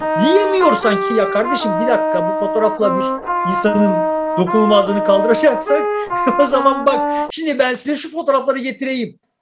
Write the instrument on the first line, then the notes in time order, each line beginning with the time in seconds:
trombone
0.00 D#4
0.60 F4
0.82 G4
1.43 F4
1.60 D#4
2.80 C4
3.26 F4
3.65 D#4
4.46 F4
4.86 D#4
5.66 G#4
6.09 F4
6.51 C#4
6.88 D4